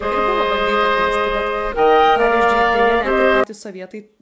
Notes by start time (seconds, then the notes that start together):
0.00 G#3 G#4 C5 D#5
1.73 D#3 A#4 D#5 G5
2.16 A#3 D5 F5
3.02 C4 G4 C5 D#5